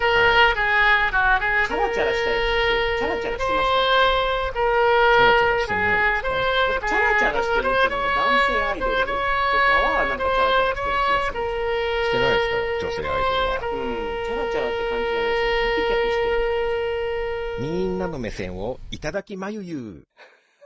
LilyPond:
\new Staff \with { instrumentName = "oboe" } { \time 4/4 \tempo 4 = 106 ais'4 gis'4 fis'8 gis'8 ais'4~ | ais'2 c''2 | ais'2 gis'4 c''4 | gis'4 ais'8 c''8 cis''4. c''8 |
cis''2 c''4 cis''4 | ais'2. c''4 | ais'1~ | ais'1 | }